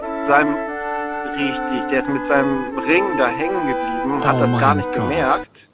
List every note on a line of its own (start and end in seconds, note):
0.00 0.65 C#4
0.00 0.68 E4
0.00 2.04 A4
0.00 0.68 E5
0.65 1.34 D4
0.65 2.71 D4
0.65 2.02 F#5
1.38 2.05 C4
2.02 2.71 B3
2.02 2.70 B4
2.02 2.70 G#5
2.70 3.39 C4
2.70 4.76 E4
2.70 3.39 A4
2.70 3.39 A5
3.39 4.09 B3
3.39 4.07 B4
3.39 4.06 G5
4.06 4.77 A3
4.06 4.75 C5
4.06 5.43 F#5
4.76 5.44 B3
4.76 5.44 D#4
4.76 5.44 B4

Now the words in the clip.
seinem, richtig, der ist mit seinem Ring da hängen geblieben, hat Oh das mein gar nicht Gott. gemerkt.